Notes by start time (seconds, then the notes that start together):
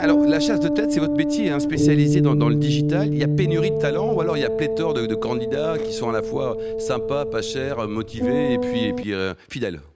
0.00 D4
1.76 D3
3.42 A3
8.19 B3